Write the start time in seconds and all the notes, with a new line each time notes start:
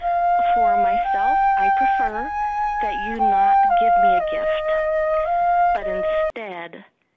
0.00 F5
1.03 G5
2.11 G#5
3.18 G5
3.69 F5
4.20 D#5
5.25 F5
5.80 D#5